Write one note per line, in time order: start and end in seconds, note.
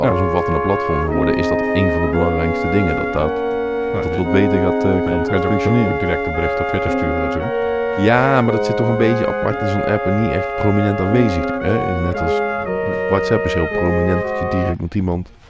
0.00 1.07 C#4
0.00 1.06 F4
0.00 3.16 G#4
0.00 1.09 C#5
1.06 2.12 C4
1.06 2.11 D#4
1.06 2.13 D#5
2.12 3.18 B3
2.12 4.23 C#4
2.12 3.18 F5
3.18 4.24 A#3
3.18 4.23 A#4
3.18 5.28 F#5
4.23 5.27 C4
4.23 5.28 D#4
4.23 6.33 G#4
5.27 6.85 C#4
5.27 6.33 C#4
5.27 7.38 F5
6.33 7.39 G#4
6.33 8.44 C#5
6.87 7.38 C4
7.38 8.44 A#3
7.38 8.45 A#4
7.38 9.50 F#5
8.44 9.49 G#3
8.44 8.97 D#4
8.44 9.51 C5
8.98 11.61 G#4
9.49 11.07 C#4
9.49 13.72 C#5
9.49 11.60 F5
11.09 11.61 C4
11.60 12.12 A#3
11.60 12.14 F#4
11.60 12.12 F#5
12.12 12.64 G#3
12.12 12.66 G#4
12.12 12.65 F5
12.65 13.69 F#3
12.65 13.70 A#4
12.65 14.75 D#5
13.69 14.75 G#3
13.69 14.23 G#4
13.69 14.75 C5
14.23 14.75 F#4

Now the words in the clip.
allesomvattende platform wil worden, is dat een van de belangrijkste dingen. Dat dat, Nou, dat wat beter gaat, maar gaat je kunt functioneren. ook direct een bericht op Twitter sturen natuurlijk. Ja, maar dat zit toch een beetje apart in zo'n app en niet echt prominent aanwezig. Hè? Net als WhatsApp is heel prominent dat je direct met iemand